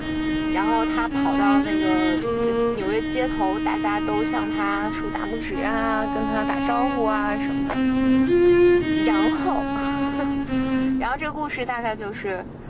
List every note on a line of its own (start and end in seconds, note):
0.00 1.10 D#4
1.11 1.64 C#4
1.64 2.19 D#4
2.22 2.77 A#3
2.80 5.52 D#4
5.52 7.72 C#4
7.72 8.27 C4
8.27 8.81 F4
8.81 9.35 D#4
9.35 10.46 C#4
10.47 11.02 C4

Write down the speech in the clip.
然后他跑到那个就纽约街头，大家都向他竖大拇指啊，跟他打招呼啊什么的。然后，然后这个故事大概就是，